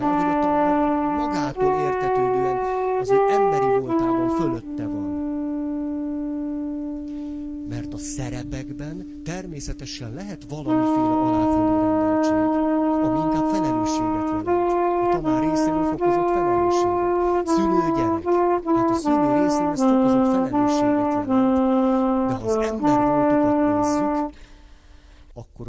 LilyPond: \new Staff \with { instrumentName = "saxophone" } { \time 4/4 \tempo 4 = 79 d'2 fis'2 | g'4 e'4 d'2~ | d'1~ | d'2 dis'2~ |
dis'2. f'4 | dis'4 f'2 e'4 | f'8 e'8 d'4 c'4 d'4 | c'4. a8 d'2 | }